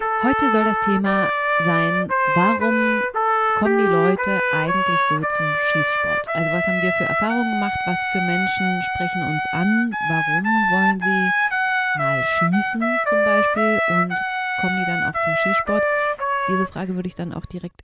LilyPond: \new Staff \with { instrumentName = "trumpet" } { \time 4/4 \tempo 4 = 115 a'2 d''2 | c''4 b'4 a'4 g'4 | b'4 cis''4 d''2 | e''2 fis''2~ |
fis''2. gis''4 | a''4 gis''4 fis''4 e''4 | fis''8 e''8 d''4 e''4 fis''4~ | fis''4 e''4 d''4 cis''4 | }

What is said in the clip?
Heute soll das Thema sein, warum kommen die Leute eigentlich so zum Schießsport? Also was haben wir für Erfahrungen gemacht? Was für Menschen sprechen uns an? Warum wollen sie mal schießen zum Beispiel? Und kommen die dann auch zum Schießsport? diese Frage würde ich dann auch direkt